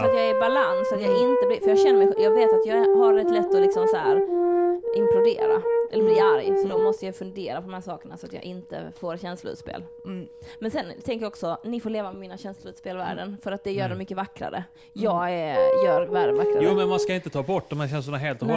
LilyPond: \new Staff \with { instrumentName = "horn" } { \time 4/4 \tempo 4 = 112 c''2 b'4 g'4 | a'4 g'4 f'8 g'8 a'8 g'8 | f'4 ais'4 a'8 ais'8 a'4 | g'8 a'8 ais'2.~ |
ais'1~ | ais'1~ | ais'1~ | ais'4 c''4 gis'2 | }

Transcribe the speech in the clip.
Så att jag är i balans. Så att jag inte blir... För jag känner mig... Jag vet att jag har rätt lätt att liksom så här implodera. Eller bli arg. Så då måste jag fundera på de här sakerna så att jag inte får känsloutspel. Men sen tänker jag också, ni får leva med mina känsloutspel i världen. För att det gör dem mycket vackrare. Jag är, gör världen vackrare. Jo, men man ska inte ta bort de här känslorna helt och Nej.